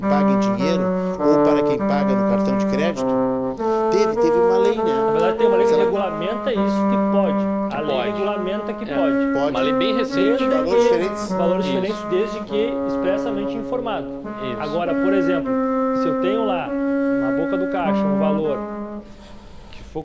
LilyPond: \new Staff \with { instrumentName = "bassoon" } { \time 4/4 \tempo 4 = 101 g4 fis4 d4 g4~ | g4 c4 a4 ais4 | a4 ais4 gis4 g4~ | g4 gis2 cis'4 |
c'4 cis'8 c'8 ais8 gis8 fis4 | gis4 cis2. | gis4 cis'4 c'2 | cis'2 g4 gis4 | }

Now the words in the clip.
paga em dinheiro ou para quem paga no cartão de crédito? Teve, teve uma lei, né? Na verdade, tem uma lei Mas que ela... regulamenta isso que pode. Que a lei pode. regulamenta que é. pode. Pode. Uma lei bem recente. Desde valores que, diferentes? Valores isso. diferentes, desde que expressamente informado. Isso. Agora, por exemplo, se eu tenho lá uma boca do caixa, um valor que for